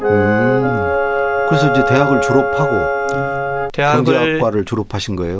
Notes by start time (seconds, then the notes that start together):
0.00 G#3 G#4 C5 F#5
0.61 C#4 C#5 F5
3.12 C#3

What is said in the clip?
음. 그래서 이제 대학을 졸업하고 대학을 경제학과를 졸업하신 거예요?